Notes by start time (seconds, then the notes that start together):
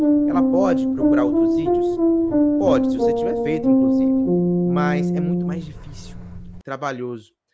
0.00 D4
0.31 C4
1.00 D4
1.32 E4
1.65 F4
1.96 E4
2.31 D4
2.64 C4
2.98 A#3
3.63 C4
4.25 F3